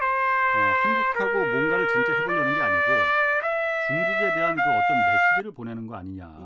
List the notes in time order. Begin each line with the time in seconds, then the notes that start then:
0.00 C5
1.15 A#4
2.28 D5
3.42 E5
4.56 F5